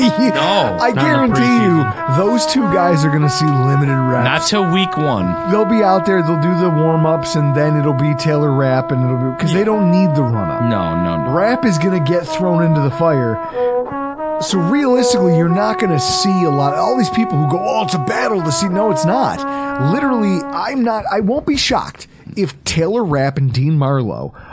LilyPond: \new Staff \with { instrumentName = "trombone" } { \time 4/4 \tempo 4 = 93 dis'4. e'8 fis'4 e'8 dis'8 | cis'4 fis'4 e'4 fis'4 | e'1~ | e'2. dis'4 |
e'2. dis'4 | e'4 b8 cis'8 dis'8 cis'8 b4 | fis'1~ | fis'8 e'8 dis'4 cis'2 | }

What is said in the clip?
No, I Not in the guarantee you, those two guys are going to see limited reps. not till week one. they'll be out there, they'll do the warm ups, and then it'll be Taylor Rapp, and it'll be because they don't need the run up. No, no, no. Rapp is going to get thrown into the fire. So realistically, you're not going to see a lot. All these people who go, "Oh, it's a battle to see." No, it's not. Literally, I'm not. I won't be shocked if Taylor Rapp and Dean Marlowe